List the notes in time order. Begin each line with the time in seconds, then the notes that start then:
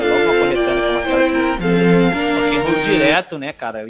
0.00 D4 F4 A4 F5
0.29 C4
0.54 A#3 D5 G5
1.04 C4 E4 C5
1.33 A#4
1.58 F3 C4 A4 F5
2.11 A#3 D4 A#4
2.63 D#3 D#4 G5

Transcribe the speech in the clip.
Logo uma coletânea como aquela que é muito boa. Rock and roll direto, né, cara?